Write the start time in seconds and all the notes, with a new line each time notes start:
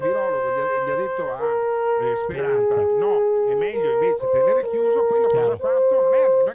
0.00 C5
1.39 A#4
2.34 G#4
3.72 A#4
4.20 C5
4.63 A#4
5.59 C5